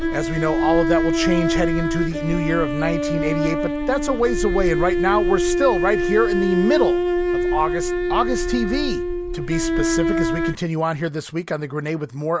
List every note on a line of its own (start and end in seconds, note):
0.00 2.11 E4
2.11 4.22 D4
4.23 9.49 F4
9.49 10.54 E4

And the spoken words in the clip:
As we know, all of that will change heading into the new year of 1988, but that's a ways away. And right now, we're still right here in the middle of August, August TV, to be specific, as we continue on here this week on the Grenade with more